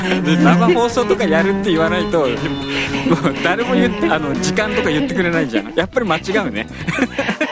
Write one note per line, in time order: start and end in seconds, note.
0.00 0.21 F#3
0.21 0.69 F3
0.74 0.94 A#3
0.94 1.18 G#3
1.19 1.66 G3
1.68 2.13 G#3
2.13 3.66 C#3
3.66 3.89 F#3
3.89 4.13 G#3
4.16 4.36 A#3
4.36 4.58 F#3
4.58 5.05 B3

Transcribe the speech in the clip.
で 生放送とかやるって言わないとでももう誰も言ってあの時間とか言ってくれないじゃん。やっぱり間違うね。